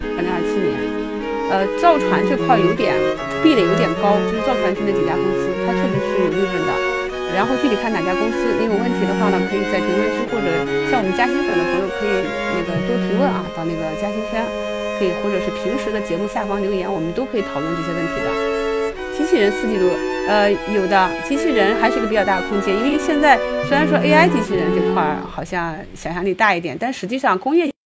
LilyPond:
<<
  \new Staff \with { instrumentName = "violin" } { \time 4/4 \tempo 4 = 76 gis'4. ais'8 b'4 cis''8 dis''8 | e''4 dis''4 cis''2 | fis''4 gis''2 fis''4~ | fis''4 f''8 fis''8 gis''4 fis''8 f''8 |
dis''1~ | dis''2 e''2 | fis''4 a''4 gis''4 e''4 | fis''8 e''8 d''4. cis''16 b'16 a'4 | }
  \new Staff \with { instrumentName = "violin" } { \time 4/4 dis'2 gis'4. c''8 | cis''4. c''8 gis'4 ais'8 b'8 | cis''4 dis''4 cis''8 b'8 ais'4 | c''4 gis'4 cis''2~ |
cis''4 c''2.~ | c''2 cis''2 | b'2. a'8 g'8 | fis'2 gis'4 fis'4 | }
  \new Staff \with { instrumentName = "viola" } { \time 4/4 b4. cis'8 dis'4 e'8 fis'8 | gis'4 a'8 gis'16 fis'16 f'4 fis'4~ | fis'2 f'4 cis'4 | dis'4 cis'8 dis'8 f'4 ais'4~ |
ais'4 gis'2.~ | gis'2. a'4 | fis'2 e'2 | cis'4. b4 cis'16 d'16 cis'4 | }
  \new Staff \with { instrumentName = "cello" } { \time 4/4 gis2~ gis8 fis8 e8 dis8 | cis8 e8 fis8 gis8 cis4 fis8 gis8 | ais4 b4 cis'4 fis4 | gis4 cis4 cis'8 c'8 ais8 gis8 |
fis4 gis2.~ | gis2 cis'2 | dis'2 e'4 a4 | ais4 b4 f4 fis4 | }
>>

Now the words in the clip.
零二七年，呃，造船这块有点壁垒有点高，就是造船就那几家公司，它确实是有利润的。然后具体看哪家公司，你有问题的话呢，可以在评论区或者像我们嘉兴粉的朋友可以那个多提问啊，到那个嘉兴圈，可以或者是平时的节目下方留言，我们都可以讨论这些问题的。机器人四季度，呃，有的机器人还是一个比较大的空间，因为现在虽然说 AI 机器人这块好像想象力大一点，但实际上工业